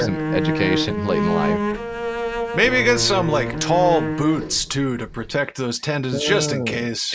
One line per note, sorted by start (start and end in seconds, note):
0.00 0.87 D#3
0.87 1.75 G#3
1.75 2.63 A#3
2.65 3.53 A#2
3.53 4.41 D#3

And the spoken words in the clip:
do some education late in life. Maybe get some like tall boots too to protect those tendons, just in case.